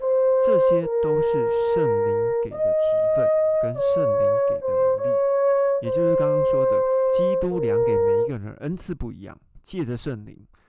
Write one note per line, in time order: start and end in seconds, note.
0.00 0.83 C5
0.83 2.49 A#4
2.51 3.75 D#5
3.75 4.58 C#5
4.61 4.98 C5
4.98 5.81 C#5
5.83 7.50 C5
7.50 8.31 A#4